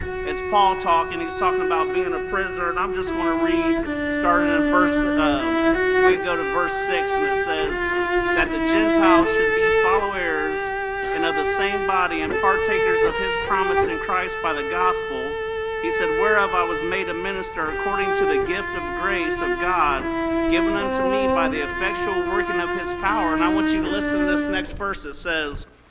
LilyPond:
\new Staff \with { instrumentName = "cello" } { \time 4/4 \tempo 4 = 78 fis'1 | e'4 d'2 e'8 fis'8 | g'2 f'4 e'4 | a'4 g'2. |
a'4 ais'8 g'8 a'2~ | a'2. g'4 | f'2 e'4 c'4 | f'2 dis'4 d'4 | }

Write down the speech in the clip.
it's Paul talking. He's talking about being a prisoner. And I'm just going to read, starting in verse, uh, we go to verse 6, and it says that the Gentiles should be follow heirs and of the same body and partakers of his promise in Christ by the gospel. He said, Whereof I was made a minister according to the gift of grace of God given unto me by the effectual working of his power. And I want you to listen to this next verse. It says,